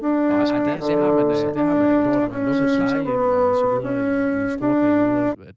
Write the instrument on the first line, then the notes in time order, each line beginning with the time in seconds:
bassoon
0.00 D4
0.79 D3
1.54 D4
2.30 C#4
3.04 B3
3.83 C#4
4.59 D4